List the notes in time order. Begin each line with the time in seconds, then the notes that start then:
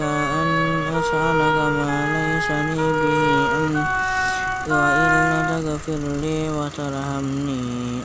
0.00 C#5
0.92 A#4
1.86 G#4
2.77 A#4
3.73 F#4
4.68 F4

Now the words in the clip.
أن أسألك ما ليس لي به علم وإلا تغفر لي وترحمني.